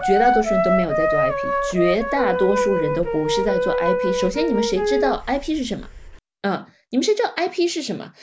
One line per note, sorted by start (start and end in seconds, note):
0.00 0.43 F#5
0.43 0.87 E5
0.87 1.29 D#5
1.29 1.73 C#5
1.74 1.96 D#5
1.98 2.15 C#5
2.15 3.02 B4
3.04 3.46 A#4
3.46 4.32 B4
4.34 4.75 A#4
4.75 5.18 G#4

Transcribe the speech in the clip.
绝大多数人都没有在做 IP，绝大多数人都不是在做 IP。首先，你们谁知道 IP 是什么？嗯，你们谁知道 IP 是什么？